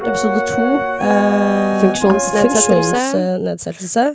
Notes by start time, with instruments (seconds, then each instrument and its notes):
0.00 tuba A#3, trombone F#4, horn C#5, trumpet F#5
0.99 tuba B3, horn D#5, trumpet G#5
2.00 tuba C#4, trombone F4, horn C#5
2.50 horn G#4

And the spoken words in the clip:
Episode to eh, Funksjonsnedsettelse. funksjonsnedsettelse.